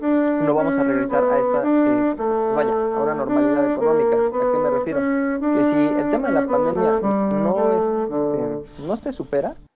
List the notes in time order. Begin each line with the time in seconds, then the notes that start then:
0.00 D4
0.55 C#4
1.08 B3
1.61 D4
2.17 A3
3.26 D4
3.79 A#3
4.31 B3
4.90 C#4
5.40 D4
6.21 C#4
6.47 B3
6.74 A3
7.01 G3
7.55 A3
8.08 D3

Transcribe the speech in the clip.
no vamos a regresar a esta, eh, pues vaya, a una normalidad económica. ¿A qué me refiero? Que si el tema de la pandemia no, este, no se supera,